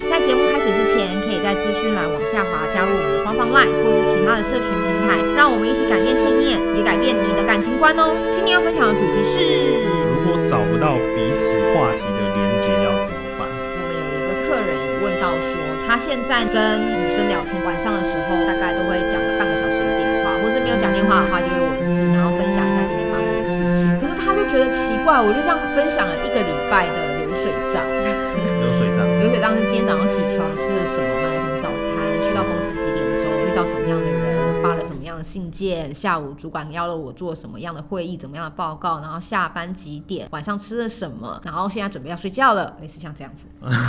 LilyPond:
<<
  \new Staff \with { instrumentName = "violin" } { \time 4/4 \tempo 4 = 55 d''8 e''8 fis''4 e''4 d''4 | e''4 cis''4 d''4 cis''4 | b'2 c''4 d''4 | e''2. f''4 |
g''1 | a''2 g''2 | f''4 e''4 d''2 | e''4 d''4 c''4 b'4 | }
  \new Staff \with { instrumentName = "violin" } { \time 4/4 a'4 d''4 cis''4 a'4 | b'4 a'4 b'4 a'4~ | a'4 gis'4 a'4 b'4 | c''2.~ c''8 b'8 |
c''1~ | c''2. d''4~ | d''4 c''2 b'4 | c''4 b'4 a'4. gis'8 | }
  \new Staff \with { instrumentName = "viola" } { \time 4/4 fis'8 g'8 a'4. g'8 fis'4 | e'1 | fis'4 e'2 g'4~ | g'2. f'4 |
e'1 | f'2 e'4 d'4 | g'2 a'4 g'4~ | g'4 e'2. | }
  \new Staff \with { instrumentName = "cello" } { \time 4/4 d'2 a4 d4 | gis4 a4 gis4 a4 | d4 e4 a4 g4 | c'2. d'4 |
e'4 a2 g8 c'8 | f8 g8 a8 f8 c'4 b4~ | b4 c'4 f4 g4 | c'4 gis4 a4 e4 | }
>>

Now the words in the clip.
在节目开始之前，可以在资讯栏往下滑，加入我们的官方 LINE 或是其他的社群平台，让我们一起改变信念，也改变你的感情观哦。今天要分享的主题是：如果找不到彼此话题的连接，要怎么办？我们有一个客人有问到说，他现在跟女生聊天，晚上的时候大概都会讲个半个小时的电话，或是没有讲电话的话，就会文字，然后分享一下今天发生的事情。可是他就觉得奇怪，我就这样分享了一个礼拜的流水账，流水账，流水账是今天早上起床吃了什么，买了什么早餐，去到公司几点钟，嗯、遇到什么样的人，发了什么样的信件，下午主管邀了我做什么样的会议，怎么样的报告，然后下班几点，晚上吃了什么，然后现在准备要睡觉了，类似像这样子。